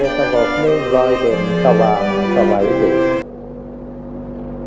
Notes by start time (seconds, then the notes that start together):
0.00 B3 D4 D5 G5
0.35 F5
0.64 C4 G4 C5 D#5
1.30 F3 G#4 D5
1.94 G3 G4 B4
2.25 F4
2.58 C3 E4 G4 C5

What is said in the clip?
สงบนิ่งลอยเด่นสว่างสวัยอยู่